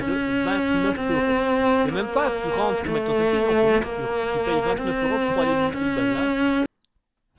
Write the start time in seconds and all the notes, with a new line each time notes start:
0.00 C#4
0.96 C4
1.89 A#3
2.87 A3
3.82 A#3
4.77 C4
5.73 C#4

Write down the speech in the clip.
de 29 euros. C'est même pas tu rentres pour mettre ton selfie, non, c'est juste tu, tu payes 29 euros pour aller visiter le bazar.